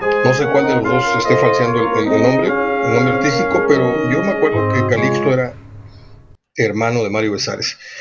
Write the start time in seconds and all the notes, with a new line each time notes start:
0.00 G#3 G#4 C5 G#5
0.40 A#3 C#4 A#4 F#5
0.62 C4 D#4
0.81 C#4 F4 G#4 F5
1.04 A#4
1.23 A3 C5 D#5
1.64 A#3 A#4 C#5
2.04 C4 D#4 G#4 D#5
2.46 C#4 F5
3.09 C4
3.28 A#3 A#4
3.52 G#3
3.71 F#3 D#5
3.92 D#3
4.10 G#3 G#4
4.52 G#2 C4
4.74 F#4
4.93 C#3 G#3 F4 C#5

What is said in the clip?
no sé cuál de los dos esté falseando el, nombre, el nombre artístico, pero yo me acuerdo que Calixto era hermano de Mario Besares.